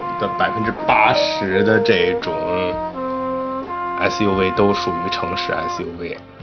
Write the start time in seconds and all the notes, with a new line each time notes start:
0.00 F4
0.77 D#4
1.48 A#3
2.22 D#4
2.93 C4
3.67 F4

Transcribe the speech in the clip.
的百分之八十的这种 SUV 都属于城市 SUV。